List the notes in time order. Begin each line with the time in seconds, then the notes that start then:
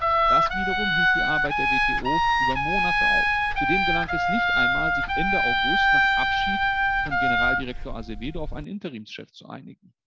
0.00 E5
0.49 F#5
1.49 G#5
2.04 A#5
2.55 G#5
3.55 G5
4.07 F5
5.08 G5
7.10 F5